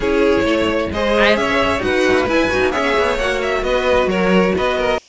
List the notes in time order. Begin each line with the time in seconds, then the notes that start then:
0.00 C#4 E4 G#4 C#5
0.44 A3 C#5
0.90 G#3 G#4 C5 D#5
1.36 C#4 C#5 E5
1.79 D#4 F#4 B4 F#5
2.27 E4 G#5
2.49 D#4 F#4
2.71 C#4 G#4 C#5 E5
2.98 B3
3.18 A#3 F#4 F#5
3.41 E5
3.62 B3 B4 D#5
4.06 F#3 A#4 C#5
4.56 B3 B4 D#5
4.78 A#4